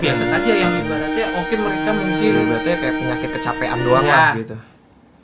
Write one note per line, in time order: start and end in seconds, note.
0.00 0.82 D4
0.00 0.82 F4
0.00 4.14 A#4
0.00 0.84 F5
0.82 1.65 D#4
0.82 3.73 D#4
0.82 3.34 G5
1.66 2.48 D#3
2.48 3.73 D#4
3.34 4.14 A#5
3.73 4.14 D4
3.73 4.14 F4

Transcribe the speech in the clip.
biasa saja yang Mm-mm. ibaratnya oke mereka ya, mungkin ibaratnya kayak penyakit kecapean doang Ya. lah gitu